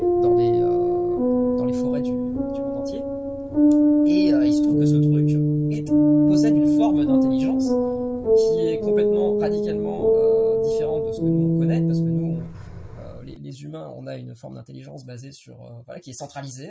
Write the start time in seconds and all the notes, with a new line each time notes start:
0.00 F4
1.17 B3
2.35 C#4
3.53 D4
4.70 D3
5.87 D4
7.06 C4
7.64 B3
8.24 A3
8.80 G#3
10.00 A3
11.18 E3